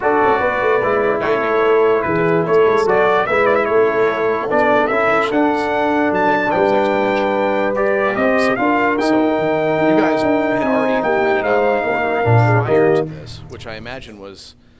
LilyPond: <<
  \new Staff \with { instrumentName = "trumpet" } { \time 4/4 \tempo 4 = 147 d''2. cis''4~ | cis''4 b'4 cis''4 d''4 | e''8 d''16 e''16 cis''2 d''4 | e''4 fis''2 a''4 |
g''2. d''4 | dis''4 f''4 g''2~ | g''2 gis''4 g''4 | f''2. dis''4 | }
  \new Staff \with { instrumentName = "horn" } { \time 4/4 a'4 b'2 a'4~ | a'4 gis'4 a'2 | b'4 a'2.~ | a'1 |
b'1 | c''4 ais'2.~ | ais'2 c''4 g'4 | c''4 ais'4. gis'8 g'4 | }
  \new Staff \with { instrumentName = "trombone" } { \time 4/4 fis'2 e'2~ | e'2. fis'4 | e'2. d'4 | e'4 d'2.~ |
d'2. g'4~ | g'4 f'4 dis'2~ | dis'1~ | dis'2 d'4 ais4 | }
  \new Staff \with { instrumentName = "tuba" } { \time 4/4 d'8 cis'8 b8 a8 gis4 a4~ | a4 e4 a8 gis8 fis4 | gis4 a2 b4 | cis'4 d'2 fis4 |
g1 | c'4 d'4 dis'4 dis4 | dis'4 d'4 c'4 ais4 | gis4 ais4 ais,4 dis4 | }
>>